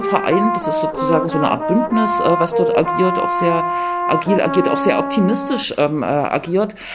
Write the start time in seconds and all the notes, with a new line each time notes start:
0.00 G4
0.30 F4
0.62 D#4
0.96 C4
1.28 C#4
1.58 D#4
1.90 F4
2.49 A#3
2.84 F4
4.26 D#4
4.40 C#4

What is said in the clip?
vereint. Das ist sozusagen so eine Art Bündnis, äh, was dort agiert, auch sehr agil agiert, auch sehr optimistisch ähm, äh, agiert.